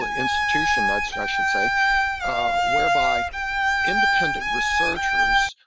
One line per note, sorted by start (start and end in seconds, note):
0.00 1.09 G#5
1.11 2.20 G5
2.20 3.29 F5
3.32 4.40 G5
4.40 4.94 G#5
4.95 5.49 G5